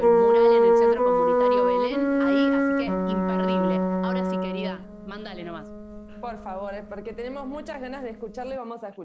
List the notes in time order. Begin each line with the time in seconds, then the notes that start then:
0.00 A#3
0.95 B3
1.90 C#4
2.86 F#3
4.76 G#3